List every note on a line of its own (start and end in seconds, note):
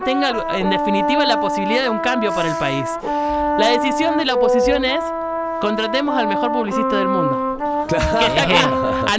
0.00 0.30 F#4
0.30 0.60 E4
0.63 1.82 D4
1.82 3.03 E4
3.05 4.26 D4
4.26 4.85 B3
4.85 6.05 E4
6.05 6.66 D4
6.69 7.58 C4
7.58 7.87 D4
7.87 8.47 D#4
8.49 9.09 C4